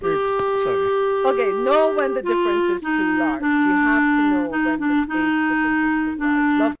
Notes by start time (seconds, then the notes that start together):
0.01 G4
2.23 F4
2.81 D#4
3.39 D4
4.49 D#4
4.77 D4
5.06 D#4
6.17 D4